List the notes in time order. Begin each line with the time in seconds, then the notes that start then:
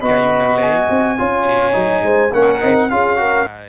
0.00 B3 F#4 D#5 B5
0.60 G#5
0.89 C4
1.18 C#4 F4 C#5
1.72 F#3 D#4
2.02 G#3 C5
2.32 A#3 C#4 A#4 F#5
2.60 C4 D#4
2.90 C#4 F4 G#4 F5
3.17 F#4 A#4